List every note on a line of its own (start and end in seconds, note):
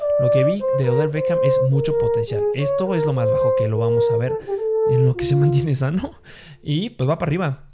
0.00 0.57 D5
0.59 0.83 C5
0.83 1.11 A#4
1.14 1.71 C5
1.71 2.28 A#4
2.28 2.56 G#4
2.58 2.85 C#5
2.85 3.13 A#4
3.13 3.70 C5
3.74 4.26 A#4
4.26 4.40 A4
4.46 4.57 G4
4.57 5.14 A4
5.14 5.71 F4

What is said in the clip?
Lo que vi de Odell Beckham es mucho potencial. Esto es lo más bajo que lo vamos a ver en lo que se mantiene sano. Y pues va para arriba.